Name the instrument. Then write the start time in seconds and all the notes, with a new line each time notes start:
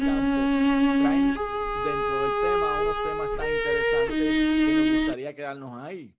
viola
0.00 C#4
1.35 G#4
3.41 A#4
4.09 D#4